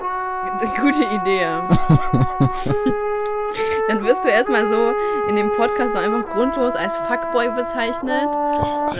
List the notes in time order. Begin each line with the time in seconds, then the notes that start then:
0.00 F#4
2.68 G#4
3.55 A4
4.01 F#4
4.45 G#4
6.26 E4
8.05 D4